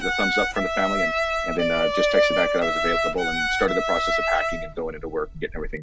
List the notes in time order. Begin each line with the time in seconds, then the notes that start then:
0.00 F#5
0.55 E5
1.58 D5
2.61 E5
3.17 F#5
3.67 E5